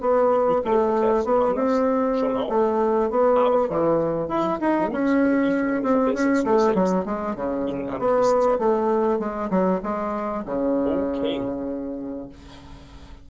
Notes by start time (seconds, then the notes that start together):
0.00 B3
0.64 A3
1.24 B3
1.54 C4
2.49 A3
3.10 B3
3.69 E3
4.28 E4
4.60 D#4
4.91 C#4
5.82 C4
6.13 C#4
6.44 A3
6.74 F#3
7.05 G#3
7.35 C#3
7.99 B3
8.58 A3
9.19 G#3
9.50 F#3
9.83 G#3
10.45 C#3